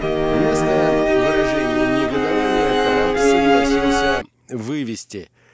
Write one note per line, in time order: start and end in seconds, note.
0.00 1.06 D#3
0.00 1.07 A#3
0.00 2.11 G4
0.00 2.11 D#5
1.06 2.09 D#4
1.06 3.18 D#4
2.09 3.15 C4
2.09 4.21 G#4
2.09 3.14 F#5
3.14 4.21 C#4
3.14 3.67 F5
3.20 4.21 C#4
3.69 4.21 F#5